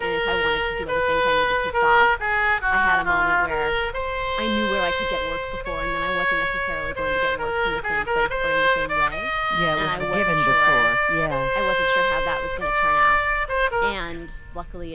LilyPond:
\new Staff \with { instrumentName = "oboe" } { \time 4/4 \tempo 4 = 138 ais'2 b'2 | ais'4 gis'4 fis'4 f'4 | ais'4 c''2.~ | c''4 cis''2. |
c''4 ais'4 gis'8 ais'8 c''4~ | c''8 d''8 dis''2 d''4~ | d''2 c''2~ | c''4 d''2 c''8 ais'8 | }